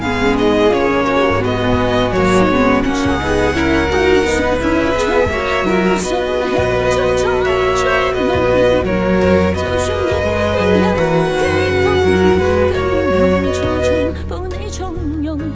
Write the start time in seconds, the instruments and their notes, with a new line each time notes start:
0.00 cello G#3, viola B3, violin G#4 F5
0.37 violin D#5
0.72 cello A#3, viola C#4, violin C#5
1.05 violin F#4
1.38 viola B3, cello B3, violin D#5
2.11 cello F#3, viola A#3, violin C#5
2.48 cello G#3, viola B3
2.83 cello A#3, viola C#4, violin F#5
3.20 cello B3, viola D#4, violin G#4
3.53 cello C#4, viola E4, violin A#4
3.89 cello D#4, viola F#4
4.23 cello B3, viola D#4
4.40 violin B4
4.60 cello C#4, viola E4, violin E5
4.94 cello B3, viola G#4
5.28 cello A#3, viola F#4, violin C#5
5.63 cello F#3, violin A#4
6.02 cello B3, violin B4 D#5
7.42 cello A#3, violin C#5 E5
8.13 cello B3, violin B4 D#5
8.83 cello F#3, violin A#4 C#5
9.54 cello B3, violin B4 D#5
9.91 cello A#3
10.23 cello G#3, viola G#4
10.58 cello F#3
10.95 cello E3, viola F#4, violin F#5
11.29 cello D#3
11.65 cello C#3
12.03 cello F#3, violin A#4
12.37 cello G#3, violin B4
12.69 cello A#3, violin C#5
13.10 cello F#3
13.43 cello B3, violin D#5
13.78 violin B4